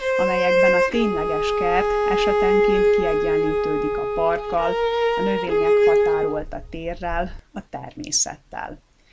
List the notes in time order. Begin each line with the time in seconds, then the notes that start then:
0.00 C5
0.93 G#4
4.57 A#4
5.48 G#4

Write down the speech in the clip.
amelyekben a tényleges kert esetenként kiegyenlítődik a parkkal, a növények határolt a térrel, a természettel.